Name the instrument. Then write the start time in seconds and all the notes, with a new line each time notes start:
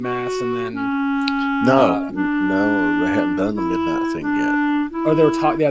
clarinet
0.00 F#4
0.72 C#4
2.13 D4
3.53 E4
4.20 D4
4.90 E4